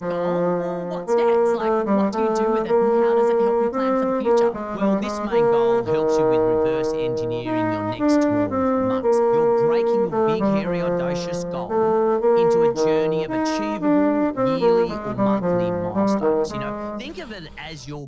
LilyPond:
\new Staff \with { instrumentName = "bassoon" } { \time 4/4 \tempo 4 = 113 f2 ais4 a8 g8 | a4 ais2 c'4 | ais8 gis8 g8 gis8 ais4 dis4~ | dis2 dis'4 d'4 |
c'4 ais2 a8 g8 | f2 a4 ais4 | dis4 dis'4 d'4 c'8 ais8 | gis8 g8 f4 g8 dis8 gis4 | }